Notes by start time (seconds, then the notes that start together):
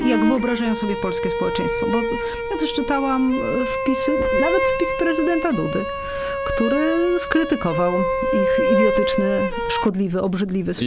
0.00 D#4
0.39 A#4
3.30 C5
5.51 C#5
7.69 C5
9.51 A#4